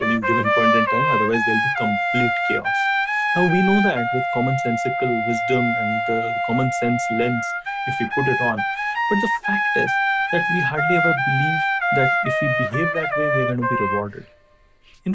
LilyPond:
\new Staff \with { instrumentName = "trumpet" } { \time 4/4 \tempo 4 = 137 d''8 c''8 d''4 c''4 gis''4 | f''2 g''4 gis''4 | g''4 f''2.~ | f''1~ |
f''4. g''4 gis''4 g''8 | gis''8 ais''4 gis''4 g''4 gis''8~ | gis''8 f''4 g''4. f''4 | dis''4 d''8 dis''16 f''16 d''4 c''4 | }